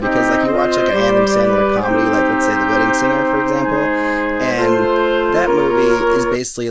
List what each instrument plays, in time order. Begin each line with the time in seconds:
0.00 bassoon C4, clarinet D#4, oboe G4, flute D#5
0.47 clarinet F4, oboe C5
0.91 bassoon G3, clarinet G4, flute D5
1.37 oboe B4
1.82 bassoon C4, clarinet D#4, oboe G4, flute C5
3.63 bassoon G#3, oboe G#4
4.54 bassoon A3, clarinet F4, oboe C5
5.45 bassoon A#3, oboe A#4, flute C#5